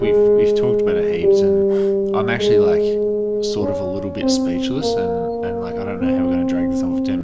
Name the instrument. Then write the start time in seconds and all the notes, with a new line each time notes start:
tuba
0.00 G#3
1.21 G3
2.37 G#3
3.61 C#4
4.20 C4
4.81 A#3
6.00 C4